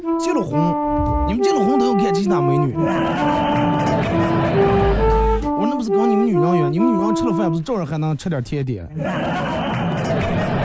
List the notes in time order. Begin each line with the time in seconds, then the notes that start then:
0.00 E4
0.46 D4
1.35 G4
2.22 F4
2.70 E4
3.14 D4
4.06 E4
4.50 G4
4.95 A4
5.39 D4
5.84 G4
6.28 F4
6.72 E4